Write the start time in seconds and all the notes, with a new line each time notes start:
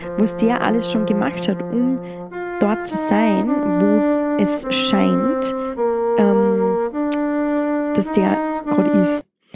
0.00 F3
2.30 F4
2.90 D#4
3.46 D4
4.62 C4
5.75 A#3
6.91 D4
8.05 D#4
8.65 D4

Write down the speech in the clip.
was der alles schon gemacht hat, um dort zu sein, wo es scheint, ähm, dass der gerade ist.